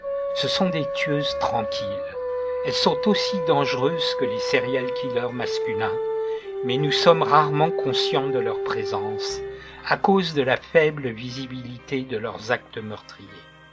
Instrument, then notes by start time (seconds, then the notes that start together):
horn
0.00 C#5
2.12 B4
5.35 A4
6.43 G4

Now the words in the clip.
Ce sont des tueuses tranquilles. Elles sont aussi dangereuses que les serial killers masculins, mais nous sommes rarement conscients de leur présence à cause de la faible visibilité de leurs actes meurtriers.